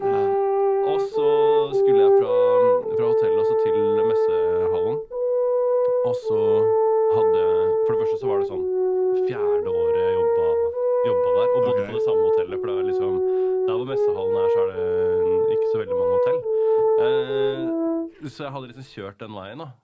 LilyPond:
\new Staff \with { instrumentName = "horn" } { \time 4/4 \tempo 4 = 106 g'2 a'4 g'4 | b'4 a'2.~ | a'4 b'2 a'4~ | a'2~ a'8 g'8 fis'4~ |
fis'8 gis'8 ais'2 b'4~ | b'4 a'4 fis'2~ | fis'8 gis'8 ais'4 a'2 | b'4 a'4. gis'8 e'4 | }